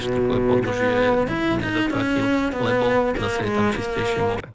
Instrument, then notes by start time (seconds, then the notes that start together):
cello
0.00 B2
0.65 B3
1.27 E4
1.62 D#4
1.90 C#4
2.52 B3
3.16 A#3
3.43 G#3
3.75 A#3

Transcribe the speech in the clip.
štrkové podložie, nezatratil lebo zase je tam čistejšie more.